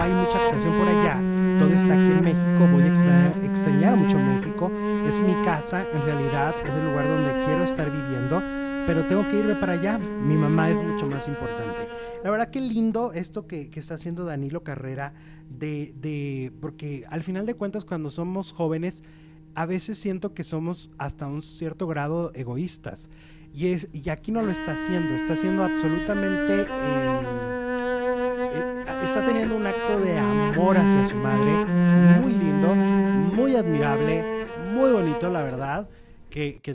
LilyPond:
\new Staff \with { instrumentName = "cello" } { \time 4/4 \tempo 4 = 54 ais8 gis8 fis4 f4 g4 | gis4 ais4 c'4 cis'4~ | cis'4 gis4 ais4 dis4~ | dis1~ |
dis1~ | dis2 dis'4. d'8 | c'8 b4. c'8 ais8 gis8 g8 | gis8 f8 g4 a4 ais4 | }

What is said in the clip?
hay mucha actuación por allá, todo está aquí en México, voy a extrañar, mucho México, es mi casa, en realidad es el lugar donde quiero estar viviendo, pero tengo que irme para allá. Mi mamá es mucho más importante. La verdad que lindo esto que, está haciendo Danilo Carrera, de, de, porque al final de cuentas cuando somos jóvenes, a veces siento que somos hasta un cierto grado egoístas. Y, y aquí no lo está haciendo, está haciendo absolutamente... Em, eh, está teniendo un acto de amor hacia su madre, muy lindo, muy admirable, muy bonito, la verdad que,